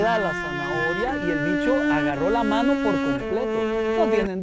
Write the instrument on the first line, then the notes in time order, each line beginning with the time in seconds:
cello
0.00 F4
1.09 D4
2.14 C#4
3.19 A3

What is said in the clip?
da la zanahoria y el bicho agarró la mano por completo. No tienen